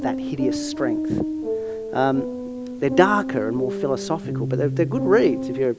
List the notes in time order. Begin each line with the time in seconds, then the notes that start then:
0.00 C4
0.38 D4
0.73 D#4
1.42 A3
2.13 B3
2.88 C4
3.55 G3
4.24 C3
4.95 C4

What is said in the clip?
That Hideous Strength. Um, they're darker and more philosophical, but they're, they're good reads. If you're